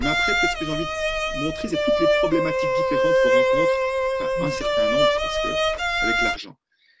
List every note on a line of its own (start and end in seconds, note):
0.02 0.55 F5
0.55 1.70 D#5
1.73 2.31 D5
2.31 4.60 C5
4.60 5.18 D5
5.18 5.75 D#5
5.78 6.36 F5